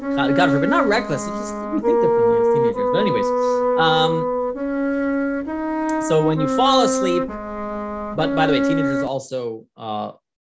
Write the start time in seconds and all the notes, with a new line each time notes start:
0.00 C#4
0.93 G#3
1.81 A#3
2.72 B3
4.53 C#4
5.45 D#4
6.36 C4
7.27 G#3
8.16 C#4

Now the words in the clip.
God forbid, not reckless. It's just we think differently as teenagers. But anyways, um, so when you fall asleep, but by the way, teenagers also uh,